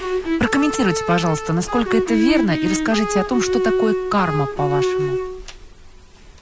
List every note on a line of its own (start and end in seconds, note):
0.00 0.21 F#4
0.25 0.41 E4
0.41 1.65 A4
1.67 1.85 G#4
1.85 2.05 F#4
2.07 2.47 E4
2.47 2.88 D#4
2.90 3.30 G#4
3.30 4.13 F#4
4.15 4.56 G#4
4.56 5.39 F#4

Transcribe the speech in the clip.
Прокомментируйте, пожалуйста, насколько это верно, и расскажите о том, что такое карма, по-вашему.